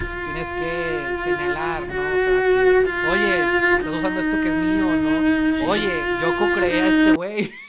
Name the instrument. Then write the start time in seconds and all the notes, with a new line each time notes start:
cello
0.00 F4
1.89 F#4
2.85 F4
3.81 D#4
5.73 F4
6.69 D#4